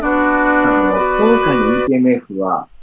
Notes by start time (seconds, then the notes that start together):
0.00 B3 D4 F#4 D5
0.93 F#4 B4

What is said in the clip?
あの、今回の UTMF は、